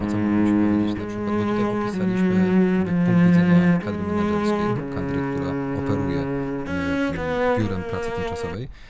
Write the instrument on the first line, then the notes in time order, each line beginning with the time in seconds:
cello
0.00 G#2
0.98 G#3
1.92 F#3
2.85 F3
3.81 G#3
4.78 C#3
6.66 C#4
7.16 B3
7.61 A#3